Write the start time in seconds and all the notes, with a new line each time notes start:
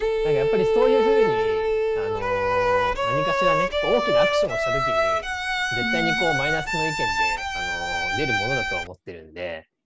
0.00 A4
2.21 B4
2.95 C#5
3.71 D5
4.49 E5
5.22 F#5
6.66 A5
7.37 G5